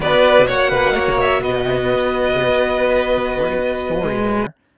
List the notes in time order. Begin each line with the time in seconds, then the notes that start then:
0.00 B3 F#4 B4 D5
0.46 A#3 C#5 F#5
0.69 B4
0.94 C#5
1.20 E5
1.41 B3 B4 D#5
4.01 G#3